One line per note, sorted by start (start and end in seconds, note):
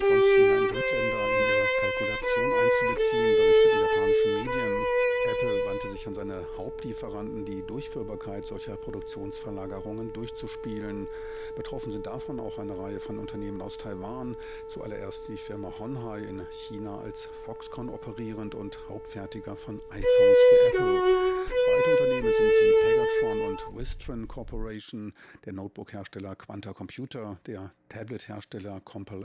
0.00 0.71 G4
0.73 2.22 C5
2.22 2.96 B4
2.97 4.45 A4
4.45 5.93 B4
5.93 20.00 A4
20.02 20.73 B4
20.73 21.47 F#4
21.51 22.21 B4
22.21 23.69 A4